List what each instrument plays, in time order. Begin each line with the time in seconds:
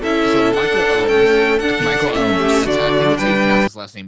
0.00 cello C#4, viola E4, violin A4 E5
0.53 cello D4, viola D4, violin F#5
1.07 viola A3, cello C#4, violin G5
1.58 cello D4, viola D4, violin F#5
2.13 cello A3, viola C#4, violin E5
2.36 violin G4
2.64 cello D3, viola D4, violin F#4 D5
3.17 cello G3, violin B4 G5